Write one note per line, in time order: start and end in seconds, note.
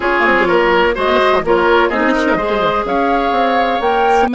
0.00 0.21 C#4
0.00 0.94 F4
0.00 0.47 G#4
0.00 0.96 C#5
0.24 0.48 C4
0.47 0.97 A#3
0.47 0.94 A#4
0.94 1.44 G#3
0.94 1.42 F#4
0.94 1.42 C5
0.94 1.44 D#5
1.44 1.90 A#3
1.44 1.92 F4
1.44 1.89 A#4
1.44 1.89 C#5
1.89 2.36 C4
1.89 2.38 D#4
1.89 2.13 G#4
1.89 2.84 D#5
2.15 2.37 A#4
2.36 2.84 G#3
2.36 3.81 G#4
2.36 2.84 C5
2.84 3.31 C#4
2.84 4.28 C#5
2.84 3.81 F5
3.31 3.79 C4
3.80 4.27 A#3
3.80 4.28 A#4
3.80 4.28 G5